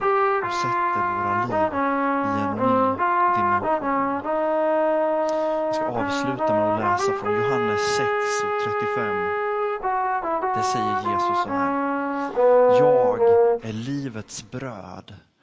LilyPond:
\new Staff \with { instrumentName = "trombone" } { \time 4/4 \tempo 4 = 141 g'4 f'2~ f'8 dis'8 | cis'2 c'4 f'4~ | f'8 dis'8 cis'4 dis'2~ | dis'2 cis'4 dis'4 |
f'8 g'8 gis'2.~ | gis'2. fis'4 | e'8 fis'4. f'4 cis'4~ | cis'4 b2 ais4 | }